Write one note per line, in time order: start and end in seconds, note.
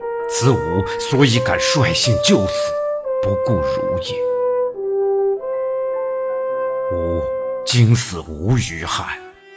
0.00 1.32 A#4
1.32 1.99 C5
2.03 3.03 D5
3.03 4.04 C5
4.06 4.73 B4
4.74 5.39 G4
5.39 7.75 C5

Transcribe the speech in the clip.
此吾所以敢率性就死，不顾汝也。吾今死无余憾，